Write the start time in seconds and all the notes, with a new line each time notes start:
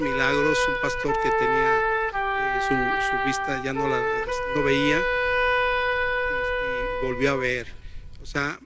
0.00 B4
1.07 A4
2.12 G4
3.75 A4
4.27 B4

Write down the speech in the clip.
milagros. Un pastor que tenía eh, su, vista ya no, la, no veía y, volvió a ver. O sea,